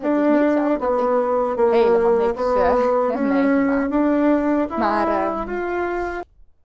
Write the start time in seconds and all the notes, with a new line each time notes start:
0.02 D4
0.79 B3
1.56 A#3
2.35 B3
3.13 C#4
3.90 D4
4.69 E4
5.46 F4